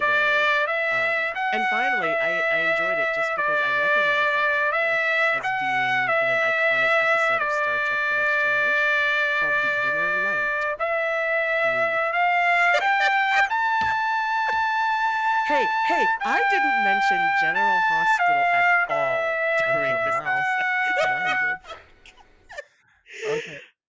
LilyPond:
\new Staff \with { instrumentName = "trumpet" } { \time 4/4 \tempo 4 = 89 d''4 e''4 fis''4 e''4~ | e''4 d''2 e''4 | fis''4 e''2 d''4~ | d''1 |
e''2 f''4 g''4 | a''1 | g''2 a''4 f''4 | e''2 fis''2 | }